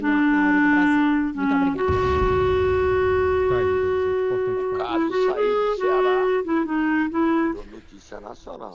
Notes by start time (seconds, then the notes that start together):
0.00 D4
1.33 C#4
1.75 F#4
4.88 E4
5.09 F#4
5.33 G#4
5.77 F#4
6.44 E4
6.65 D#4
7.09 E4